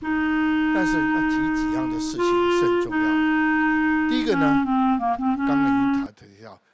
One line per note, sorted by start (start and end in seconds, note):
0.02 2.16 D#4
2.16 2.87 F4
2.88 4.29 D#4
4.29 4.64 C#4
4.64 4.98 C4
4.98 5.16 A#3
5.18 5.35 C4
5.35 6.06 C#4